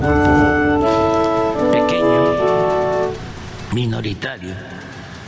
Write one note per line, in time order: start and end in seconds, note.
0.00 0.78 D4
0.00 0.79 D4
0.00 1.96 A4
0.00 0.78 F#5
0.79 1.57 C#4
0.79 1.55 E4
0.79 1.54 E5
1.54 2.37 B3
1.54 1.94 D4
1.54 3.10 D5
1.96 2.35 E4
1.96 2.35 G#4
2.35 3.15 A3
2.35 3.14 F#4
2.35 3.13 A4